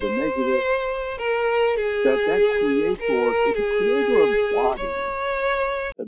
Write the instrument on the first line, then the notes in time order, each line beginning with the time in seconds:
violin
0.00 C5
1.18 A#4
1.76 G#4
3.00 A#4
3.55 G#4
4.76 C#5